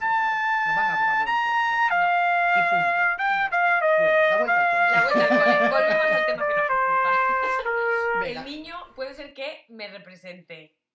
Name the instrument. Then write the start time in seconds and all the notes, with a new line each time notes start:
trumpet
0.00 A5
1.26 A#5
1.90 F5
3.18 G5
3.51 F5
3.81 D#5
4.47 F5
5.09 D5
5.72 D#5
6.39 D5
6.69 C5
7.65 A#4